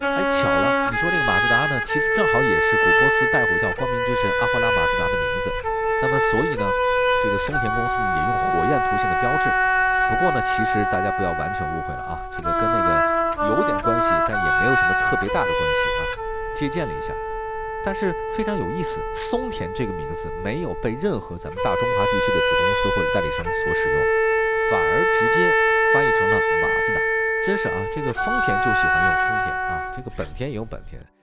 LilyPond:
\new Staff \with { instrumentName = "oboe" } { \time 4/4 \tempo 4 = 64 cis'4 gis'4 a'2 | b'2 a'4 b'4 | fis'1~ | fis'4~ fis'16 e'4 d'8 e'8 fis'8.~ |
fis'16 b'4 a'2~ a'8.~ | a'2. b'4~ | b'4 a'2.~ | a'2 fis'2 | }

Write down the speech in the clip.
哎，巧了，你说这个马自达呢，其实正好也是古波斯拜火教光明之神阿霍拉马自达的名字。那么，所以呢，这个松田公司呢也用火焰图形的标志。不过呢，其实大家不要完全误会了啊，这个跟那个有点关系，但也没有什么特别大的关系啊，借鉴了一下。但是非常有意思，松田这个名字没有被任何咱们大中华地区的子公司或者代理商所使用。反而直接翻译成了马自达，真是啊！这个丰田就喜欢用丰田啊，这个本田也用本田，